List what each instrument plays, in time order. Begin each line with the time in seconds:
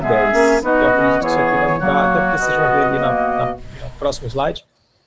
0.00 bassoon G#3, clarinet B3, oboe G#4, flute E5
0.31 bassoon A#3, clarinet C#4
0.61 bassoon B3, clarinet D#4, oboe F#4, flute D#5
0.92 clarinet C#4
1.19 bassoon E3, clarinet B3, oboe G#4, flute C#5
1.79 bassoon F#3, clarinet A#3, oboe F#4
2.37 bassoon B2, clarinet B3, flute D#5
2.98 clarinet A#3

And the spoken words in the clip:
10. Eu acredito que isso aqui vai mudar, até porque vocês vão ver ali na, na, na próxima slide,